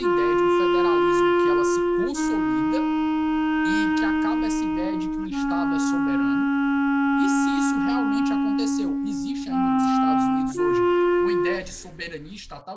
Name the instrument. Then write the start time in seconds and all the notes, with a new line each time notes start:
clarinet
0.00 F4
2.11 D#4
5.29 C#4
9.47 C4
10.54 F4